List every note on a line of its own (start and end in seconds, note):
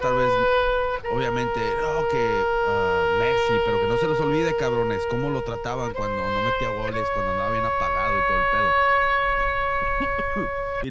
0.00 0.98 B4
1.03 5.94 A#4
5.94 6.92 C5
6.92 10.84 C#5